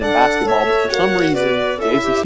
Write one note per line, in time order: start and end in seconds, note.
0.00 0.44 D4
0.00 0.89 A4
0.00 0.43 D5
0.00 0.47 F#5
0.44 0.89 A3
0.44 1.33 C#5
0.44 0.89 E5
0.89 1.33 A#3
0.89 1.78 F#4
0.89 1.34 F#5
1.33 1.77 B3
1.33 1.78 B4
1.33 1.79 D5
1.77 2.22 C#4
1.77 2.24 E4
1.77 2.00 A4
1.77 2.24 E5
2.02 2.24 G4